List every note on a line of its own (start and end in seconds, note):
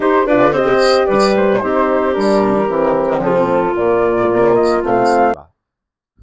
0.00 0.25 D#4
0.00 0.26 D#4
0.00 0.26 G4
0.00 0.27 C5
0.26 0.52 D4
0.26 0.54 F4
0.26 0.53 B4
0.26 0.53 D5
0.52 1.05 C4
0.52 1.61 G4
0.52 1.06 C5
0.52 1.06 D#5
1.06 1.62 G3
1.06 1.60 B4
1.06 1.33 D5
1.36 2.13 C5
1.61 2.16 C4
1.61 2.12 D#4
1.61 3.22 G4
2.12 2.69 G3
2.12 2.66 D4
2.12 3.20 A#4
2.67 3.18 E3
2.67 3.72 C4
3.18 3.72 F3
3.18 5.34 F4
3.18 3.75 A4
3.72 4.28 A#2
3.72 4.79 A#3
3.72 4.54 D5
4.33 4.83 A#3
4.54 4.81 D#5
4.82 5.34 A3
4.82 5.34 C4
4.82 5.34 F5